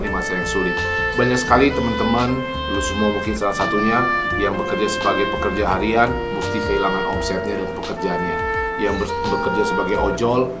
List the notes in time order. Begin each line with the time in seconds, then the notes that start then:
0.03 A4
1.68 B4
2.26 C5
3.40 D5
4.52 C5
5.66 A#4
7.95 A4
9.07 A#4